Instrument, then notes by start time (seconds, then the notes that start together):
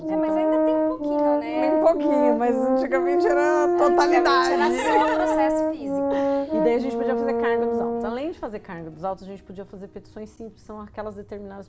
horn
0.00 D#4
0.99 D4
1.43 D#4
1.94 D4
2.42 C4
2.89 F4
4.81 D#4
5.78 C#4
6.47 D#4
6.74 A#3